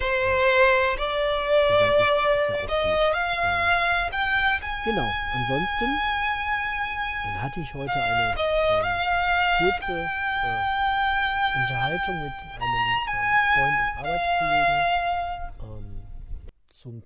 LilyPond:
\new Staff \with { instrumentName = "violin" } { \time 4/4 \tempo 4 = 124 c''2 d''2~ | d''4. dis''4 f''4.~ | f''8 g''4 gis''2~ gis''8~ | gis''1~ |
gis''16 f''4 dis''4 f''4.~ f''16~ | f''16 g''2.~ g''8.~ | g''2 ais''4 gis''4~ | gis''4 f''2. | }